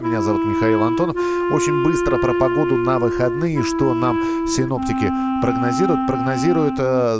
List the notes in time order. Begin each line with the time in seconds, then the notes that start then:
0.00 E4
1.12 F4
3.53 E4
4.72 C4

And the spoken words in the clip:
Меня зовут Михаил Антонов. Очень быстро про погоду на выходные, что нам синоптики прогнозируют. Прогнозируют э,